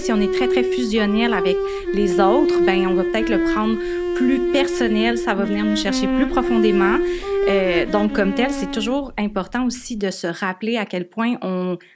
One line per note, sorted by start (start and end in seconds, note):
0.00 0.89 F#4
0.95 1.84 G4
1.84 3.17 F4
3.17 3.61 E4
3.61 5.40 F4
5.43 5.85 D#4
5.85 6.29 C4
6.29 7.18 F4
7.22 7.63 G4
7.63 7.86 F4
7.86 8.07 D#4
8.07 8.97 C#4